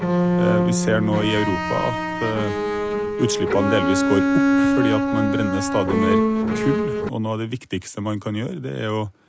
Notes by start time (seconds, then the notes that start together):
0.00 F3
1.19 D#4
2.34 G#3
3.53 C#4
5.90 A3
6.50 G#3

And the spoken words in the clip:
Eh, vi ser nå i Europa at eh, utslippene delvis går opp fordi at man brenner stadig mer kull. Og noe av det viktigste man kan gjøre, det er å